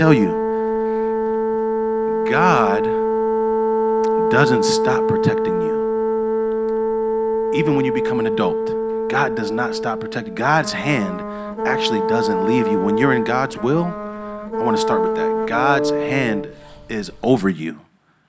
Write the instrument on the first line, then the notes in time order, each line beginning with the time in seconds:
bassoon
0.00 A3
10.60 G#3
11.55 A3
13.55 G#3
14.50 A3
15.49 D3